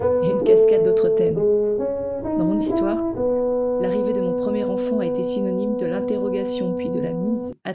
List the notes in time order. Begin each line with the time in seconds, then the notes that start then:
0.00 B3
0.44 A3
1.35 G#3
1.78 C#4
2.24 D#4
2.70 E4
3.16 B3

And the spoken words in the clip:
et une cascade d'autres thèmes. Dans mon histoire, l'arrivée de mon premier enfant a été synonyme de l'interrogation puis de la mise à